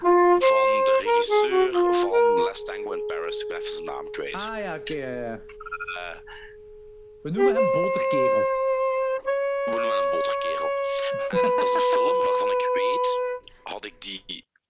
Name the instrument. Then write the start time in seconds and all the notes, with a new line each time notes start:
saxophone
0.02 F4
0.40 C5
1.04 A#4
1.27 G#4
1.48 F#4
1.69 F4
2.10 A#4
2.51 G#4
7.34 G4
7.53 C5
9.24 C#5
11.32 B4